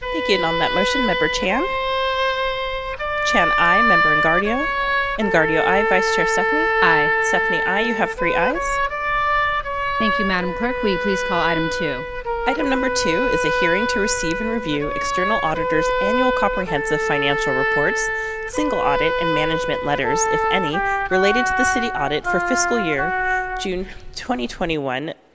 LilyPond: \new Staff \with { instrumentName = "oboe" } { \time 4/4 \tempo 4 = 81 b'2 c''2 | d''2 cis''4 a'4~ | a'2. b'8 cis''8 | d''4 cis''4 b'2~ |
b'8 ais'8 b'2. | cis''4 b'4. a'4.~ | a'4 b'2 a'4 | g'8 fis'4. f'4 fis'4 | }